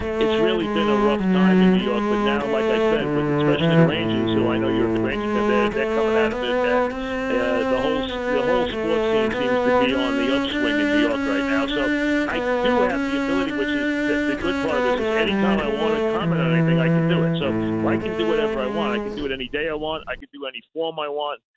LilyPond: \new Staff \with { instrumentName = "cello" } { \time 4/4 \tempo 4 = 100 a4 gis4 fis4 gis4 | a4 d4 e8 a,4.~ | a,8 gis4 a4 b4 c'8~ | c'4. b4 a4 b8~ |
b8 cis'4 d'4 cis'4 d'8~ | d'8 b4 cis'4 d'4. | cis'8 b8 a8 g8 a4 e4~ | e4 a,4 a4 gis4 | }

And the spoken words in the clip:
it's really been a rough time in New York. But now, like I said, with especially the Rangers, who I know you're a big Ranger fan, they're they're coming out of it, and uh, the whole the whole sports scene seems to be on the upswing in New York right now. So I do have the ability, which is the, the good part of this, is anytime I want to comment on anything, I can do it. So I can do whatever I want. I can do it any day I want. I can do any form I want.